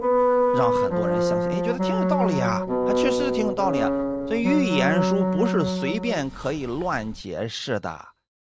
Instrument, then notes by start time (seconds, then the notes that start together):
bassoon
0.00 B3
0.89 F3
1.77 F#3
2.66 B2
3.56 C#3
4.43 F#3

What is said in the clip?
让很多人相信，哎，觉得挺有道理啊，还确实是挺有道理啊。所以预言书不是随便可以乱解释的。